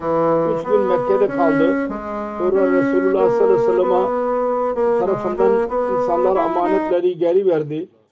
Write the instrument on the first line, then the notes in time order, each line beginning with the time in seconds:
bassoon
0.00 E3
0.63 B3
1.27 C#4
1.88 G#3
2.53 C#4
3.18 A#3
3.81 B3
4.74 A#3
5.04 G#3
5.36 A#3
5.68 B3
6.34 E4
6.62 D#4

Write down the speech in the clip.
üç gün Mekke'de kaldı. Sonra Resulullah sallallahu aleyhi ve sellem'e tarafından insanlara emanetleri geri verdi.